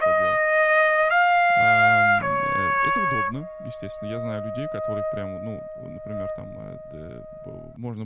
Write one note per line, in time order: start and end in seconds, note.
0.00 1.10 D#5
1.10 2.21 F5
2.21 3.32 C#5
3.32 7.76 D#5